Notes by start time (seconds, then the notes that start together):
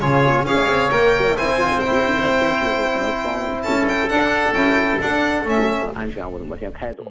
0.00 C#3 F4 G#4 C#5
0.42 C#4 G#4 C#5 F5
0.66 C4
0.90 A#3 A#4 G5
1.36 C4 E4 C5 G#5
1.59 F4
1.79 E4 G5
3.62 C#4 A4 A5
3.88 G5
4.09 D4 F#5
4.52 C#4 E4 G5
5.00 D4 F#5
5.44 A3 C#4 E5